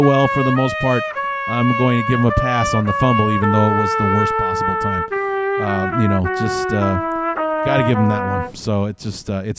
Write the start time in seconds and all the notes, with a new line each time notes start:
0.00 C#5
0.55 D#5
1.14 C#5
2.28 D5
2.85 C#5
3.42 A4
5.10 G4
5.66 F#4
5.91 E4
6.24 F#4
6.80 E4
7.37 D#4
7.93 B3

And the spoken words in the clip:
well for the most part, I'm going to give him a pass on the fumble, even though it was the worst possible time. you know, just got to give him that one. So it just it